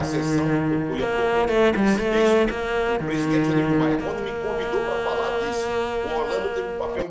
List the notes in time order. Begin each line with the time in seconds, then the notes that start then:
0.00 D#3
0.99 A#3
1.48 A3
1.76 G3
1.98 A3
2.50 A#3
3.00 D#3
3.99 A#3